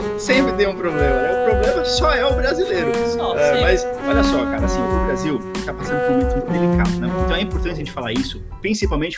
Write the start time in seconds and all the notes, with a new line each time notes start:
0.00 G#3
0.28 F#3
0.90 B3
2.76 A#3
3.37 B3
4.00 C#4
4.61 F#3
5.86 B3
6.48 F3
7.08 F#3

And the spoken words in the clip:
sempre tem um problema, né? O problema só é o brasileiro. só, É, mas olha só, cara, assim, o Brasil está passando por um momento muito delicado, né? Então é importante a gente falar isso, principalmente